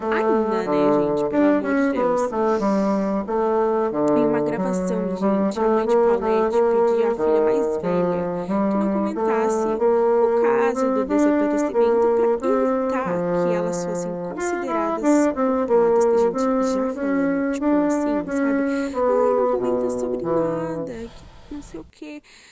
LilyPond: \new Staff \with { instrumentName = "bassoon" } { \time 4/4 \tempo 4 = 92 a4 d4 d'8 cis'8 b8 a8 | g4 a4 d4 fis4 | g8 a8 ais8 a8 ais4 dis4 | f4 g4 a4 ais4~ |
ais8 c'8 d'4 ais4 c'4 | f2 f'8 e'8 d'8 c'8 | ais4 c'4 cis'4 d'4 | cis'4 b4 b,4 e4 | }